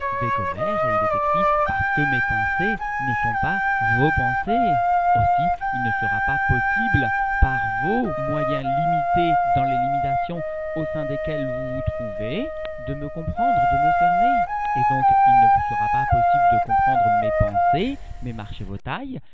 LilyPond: \new Staff \with { instrumentName = "flute" } { \time 4/4 \tempo 4 = 108 cis''4 dis''4 d''4 g''4~ | g''4 gis''4 g''2 | f''2 g''2~ | g''2~ g''8 dis''4 f''8~ |
f''2~ f''8 dis''4.~ | dis''1 | f''2 gis''4 g''4 | gis''4 f''4 g''8 f''8 dis''8 f''8 | }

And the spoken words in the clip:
vegomer, et il est écrit parce que mes pensées ne sont pas vos pensées. Aussi, il ne sera pas possible, par vos moyens limités dans les limitations au sein desquelles vous vous trouvez, de me comprendre, de me cerner. Et donc, il ne vous sera pas possible de comprendre mes pensées, mes marches vos tailles,